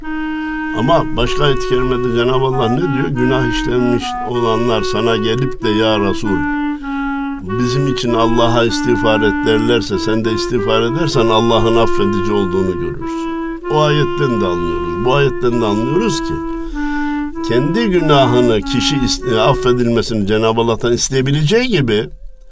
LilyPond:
\new Staff \with { instrumentName = "clarinet" } { \time 4/4 \tempo 4 = 97 dis'2 fis'2 | b8 cis'8 dis'4 cis'8 b8 fis'4~ | fis'4 e'4 d'4 cis'4 | fis'4 e'4 d'2 |
e'8 f'8 g'8 e'8 f'2~ | f'4 e'4 f'2~ | f'4 e'2 d'4 | e'4 d'4 cis'4 fis'4 | }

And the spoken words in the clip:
Ama başka ayet-i kerimede Cenab-ı Allah ne diyor? Günah işlenmiş olanlar sana gelip de ya Resul bizim için Allah'a istiğfar et derlerse sen de istiğfar edersen Allah'ın affedici olduğunu görürsün. O ayetten de anlıyoruz. Bu ayetten de anlıyoruz ki kendi günahını kişi affedilmesini Cenab-ı Allah'tan isteyebileceği gibi